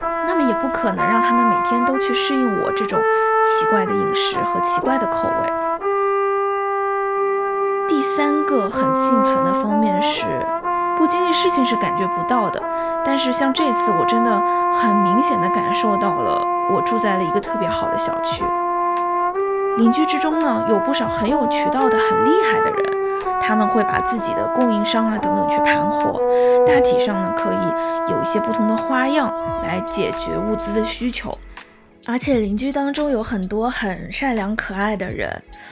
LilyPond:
\new Staff \with { instrumentName = "trombone" } { \time 4/4 \tempo 4 = 62 e'4 f'4 g'4 a'4 | g'8 f'8 e'4 g'2~ | g'4 c'4 d'8 e'8 f'4~ | f'4 e'4 f'2~ |
f'2 e'4 f'4 | g'8 fis'8 e'4 d'8 a'4 g'8 | fis'4 e'4 d'4 b4 | e'1 | }